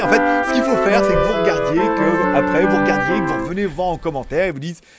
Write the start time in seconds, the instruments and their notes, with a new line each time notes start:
0.00 bassoon B3, clarinet D4, oboe G4, flute F5
0.43 bassoon C4, clarinet E4, flute E5
0.66 clarinet F#4, oboe A4
0.89 bassoon G3, clarinet G4, oboe B4, flute D5
1.09 bassoon F3
1.30 bassoon E3, clarinet G#4, flute E5
1.54 flute D5
1.74 bassoon A3, clarinet E4, oboe A4, flute C5
1.96 bassoon G3
2.20 bassoon F#3, clarinet D4
2.61 bassoon G3, oboe G4, flute B4
3.04 bassoon C3, clarinet E4, flute C5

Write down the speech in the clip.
En fait, ce qu'il faut faire, c'est que vous regardiez, que après vous regardiez, que vous revenez voir en commentaire et vous dites